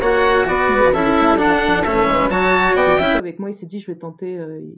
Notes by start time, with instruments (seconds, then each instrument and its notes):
0.00 bassoon A#3, cello F#4, flute C#5, oboe F#5
0.47 bassoon B3, flute B4, oboe D5
0.92 bassoon C#4, cello E4, flute A4, oboe E5
1.37 bassoon D4, cello D4, oboe F#5
1.83 bassoon A3, cello C#4, oboe E5
2.06 bassoon G#3, flute B4
2.29 bassoon F#3, cello F#4, flute C#5, oboe A5
2.74 bassoon B3, flute D5, oboe G5
2.98 bassoon C#4, cello E4, flute E5